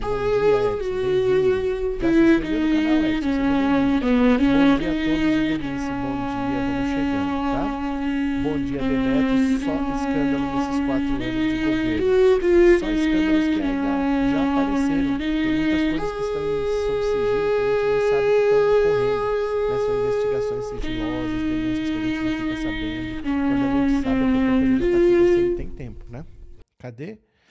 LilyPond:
\new Staff \with { instrumentName = "viola" } { \time 4/4 \tempo 4 = 75 gis'4 fis'4. e'8 dis'4 | cis'4 b8 cis'8 dis'4 cis'4~ | cis'2. c'4 | cis'2 dis'4 fis'8 f'8 |
dis'4 cis'2 dis'4 | gis'1~ | gis'2 dis'2~ | dis'4 cis'4 c'4 f'4 | }